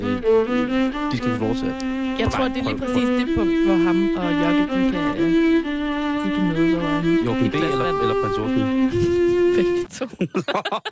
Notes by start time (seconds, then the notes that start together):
0.01 B3
0.23 A3
0.46 B3
0.68 C4
0.92 D4
1.19 B3
1.40 C4
2.84 B3
3.26 E4
4.21 D4
4.68 C4
4.93 D4
5.17 E4
5.63 D4
6.55 E4
6.80 D4
7.03 E4
7.27 C4
7.52 G4
8.43 C4
8.91 F4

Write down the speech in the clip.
Øh, de skal kunne få lov til at... Jeg Prøv, tror, nej, det er prøv, lige præcis det punkt, hvor ham og Jokke, de kan, de kan mødes over en, Joachim et B. Eller, vand. eller prins Joachim. Begge to.